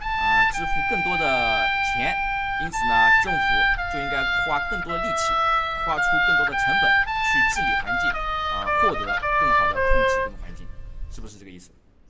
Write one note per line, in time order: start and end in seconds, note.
0.00 0.53 A5
0.53 2.69 G5
2.72 3.27 A5
3.27 3.77 G5
3.77 4.85 F5
4.88 5.96 E5
5.96 6.50 F5
6.52 7.06 G5
7.06 7.55 A5
7.55 7.82 G5
7.86 8.13 F5
8.13 8.65 D#5
8.65 8.92 D5
8.92 9.06 D#5
9.06 9.19 F5
9.21 9.74 D5
9.74 10.28 C5